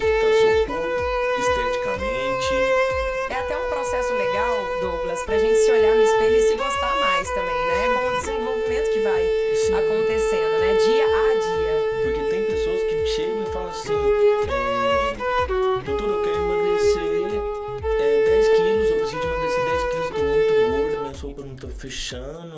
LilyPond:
\new Staff \with { instrumentName = "violin" } { \time 4/4 \tempo 4 = 91 a'4 b'2 c''4~ | c''4 b'2. | a'2 cis''4 b'4~ | b'8 a'2.~ a'8~ |
a'1~ | a'4 gis'4 cis''4 b'8 fis'8 | gis'2. a'4~ | a'4 b'4. a'4. | }